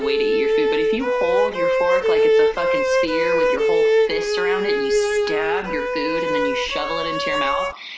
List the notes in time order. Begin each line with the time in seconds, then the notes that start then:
0.00 A4
0.99 B4
1.53 C5
2.01 A4
2.55 C5
3.06 B4
3.57 A4
4.09 G#4
5.64 B4
6.69 C#5